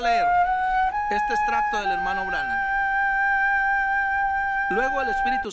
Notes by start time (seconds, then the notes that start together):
0.00 F5
0.44 F#5
0.91 G#5
1.83 G5